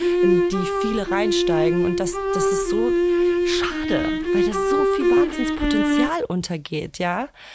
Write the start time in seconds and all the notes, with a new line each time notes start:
0.00 F4
0.52 G4
1.06 F4
2.12 G4
2.65 F4
3.70 D#4
4.25 F4
4.52 G4
5.00 F4
5.32 D#4
5.58 D4